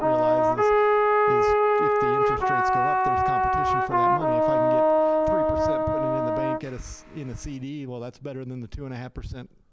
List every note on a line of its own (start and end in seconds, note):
0.00 0.57 D#4
0.57 2.39 G#4
2.40 3.90 F#4
3.90 4.20 F4
4.20 6.62 D#4